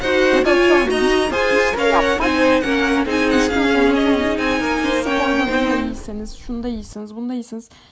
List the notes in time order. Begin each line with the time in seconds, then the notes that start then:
0.00 D#4 F#4 C5 F#5
0.44 F4 C#5 G#5
0.84 F#4 D#5 A#5
0.91 D#4
1.30 F4 G#4 C5 G#5
1.75 C#4 A#4 C#5 F5
2.00 F#5
2.19 C4 D#4 C5 G#5
2.60 A#3 C#4 A#4 F#5
3.05 C4 D#4 G#4 G#5
3.30 F#5
3.48 C#4 F5
3.94 D#5
4.18 D#4
4.38 C4 G#5
4.58 A#3 A#4
4.83 C5
5.04 C#4 C#5 G5
5.45 C4 D#4 C5